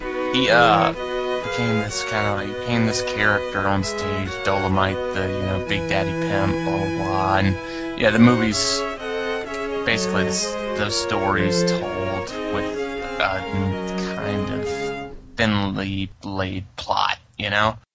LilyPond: <<
  \new Staff \with { instrumentName = "violin" } { \time 4/4 \tempo 4 = 127 b'4. cis''8 dis''4 f''4 | fis''4 dis''2. | e''4 fis''4 dis''2 | gis''1~ |
gis''4 fis''4 e''4 fis''4 | e''8 dis''2~ dis''8 cis''4 | c''4 cis''4 dis''4 f''4~ | f''4 dis''2 f''4 | }
  \new Staff \with { instrumentName = "violin" } { \time 4/4 fis'4 gis'8 ais'8 b'2 | cis''4 b'2.~ | b'4 cis''4 b'2~ | b'1~ |
b'4 c''4 cis''4 dis''4 | cis''2 c''4 ais'4 | a'4 ais'4 gis'2 | ais'2 gis'2 | }
  \new Staff \with { instrumentName = "viola" } { \time 4/4 dis'4 e'4 fis'4 gis'4 | fis'1 | gis'4 fis'2. | e'1~ |
e'4 fis'4 gis'4 a'4 | gis'4 a'4 gis'8 fis'8 f'4~ | f'2 dis'4 cis'4~ | cis'2 c'4 gis4 | }
  \new Staff \with { instrumentName = "cello" } { \time 4/4 b4 e4 b4 ais8 gis8 | ais4 b2~ b8 ais8 | gis4 ais4 b4 b,4 | e1 |
e'4 dis'4 cis'4 c'4 | cis'4 fis4 gis4 ais4 | f4 ais4 c'4 cis'8 c'8 | ais8 gis8 fis4 gis4 cis4 | }
>>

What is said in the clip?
he uh, became this kind of like became this character on stage, Dolomite, the you know Big Daddy pimp, blah blah blah, and yeah, the movie's basically this those stories told with a kind of thinly laid plot, you know.